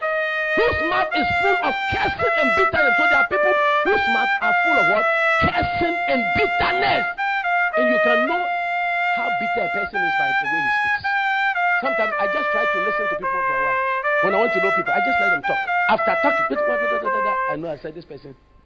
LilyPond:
\new Staff \with { instrumentName = "trumpet" } { \time 4/4 \tempo 4 = 109 dis''2 f''4 g''4 | e''4 f''4 d''4 g''4 | f''4 e''4 f''2~ | f''4 g''8 f''8 dis''4 f''4~ |
f''2 g''4 gis''4 | g''4 f''8 e''8 d''2 | c''4. d''8 e''4 f''4 | g''8 f''8 e''4 d''4 c''4 | }